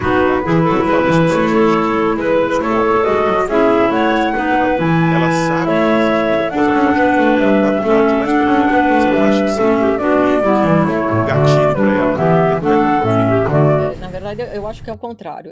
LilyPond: <<
  \new Staff \with { instrumentName = "flute" } { \time 4/4 \tempo 4 = 138 b'2. cis''4~ | cis''4 b'4 cis''4 dis''4 | e''4 fis''2 gis''4~ | gis''4 e''2 fis''4~ |
fis''4 e''2 fis''4~ | fis''4 e''2 d''4~ | d''4 cis''4 d''4 b'4 | e''4 fis''4 e''4 d''4 | }
  \new Staff \with { instrumentName = "clarinet" } { \time 4/4 fis'4 gis'8 a'8 b'4. a'8~ | a'4 b'4 a'2 | gis'4 cis''4 b'2~ | b'4 cis''2 a'4 |
b'2 a'2 | b'2 a'8 g'8 fis'4 | e'2 fis'4 d'4 | g'4 a'4. g'8 fis'4 | }
  \new Staff \with { instrumentName = "clarinet" } { \time 4/4 dis'4 e'2.~ | e'2. fis'4 | e'2 dis'4 e'4~ | e'2. d'4~ |
d'2 cis'4 d'4~ | d'2 cis'4 d'4 | b8 g8 a2 g8 a8 | b4 d'4 cis'4 a4 | }
  \new Staff \with { instrumentName = "double bass" } { \time 4/4 b4 e8 fis8 gis8 e8 a4~ | a4 gis4 a4 gis8 fis8 | cis'4 a4 b4 e4~ | e4 a2 d'8 cis'8 |
b8 a8 g4 a4 d'8 cis'8 | b8 a8 g4 a4 b4 | g8 e8 a8 a,8 d4 g8 fis8 | e4 a4 a,4 d4 | }
>>